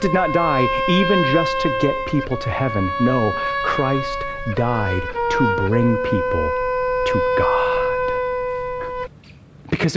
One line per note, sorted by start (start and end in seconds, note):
0.00 2.26 C5
2.30 4.56 C#5
4.56 5.13 B4
5.14 5.70 A#4
5.70 9.07 B4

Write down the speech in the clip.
did not die even just to get people to heaven. No, Christ died to bring people to God. Because